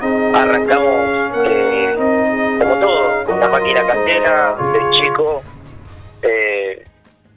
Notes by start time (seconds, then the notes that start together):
0.00 C4 D#4 G#4 D#5
0.67 C#4 F5
1.30 A#3 A#4 F#5
1.94 C4 D#4 D#5
2.29 G#4
2.61 C#4 F5
2.91 D#4
3.26 F#3 F#4 A#4 D#5
3.60 F4
3.91 G#3 D#4 C5
4.56 C#3 F4 G#4 C#5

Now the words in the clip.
arrancamos eh, como todos, con una máquina casera, de chico, eh,